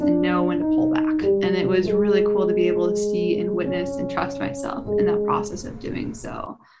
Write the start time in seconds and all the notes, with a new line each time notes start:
0.00 D4
0.60 D#4
1.21 G3
1.85 G#3
3.64 C#4
4.86 G#3